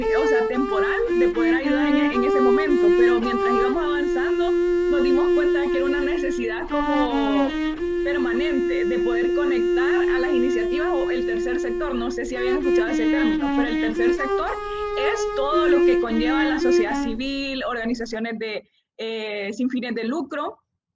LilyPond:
\new Staff \with { instrumentName = "viola" } { \time 4/4 \tempo 4 = 112 a'4 g'4 f'8 e'8 d'4 | g'4 f'4 g'4 f'4~ | f'1~ | f'8 d'8. cis'8. dis'8 f'4.~ |
f'1~ | f'2. fis'8 f'8 | dis'4 cis'8 dis'8 f'8 g'8 gis'4~ | gis'4 f'4 dis'4 f'8 cis'8 | }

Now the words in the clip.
o sea, temporal de poder ayudar en, en ese momento, pero mientras íbamos avanzando, nos dimos cuenta de que era una necesidad como permanente de poder conectar a las iniciativas o el tercer sector. No sé si habían escuchado ese término, pero el tercer sector es todo lo que conlleva la sociedad civil, organizaciones de, eh, sin fines de lucro.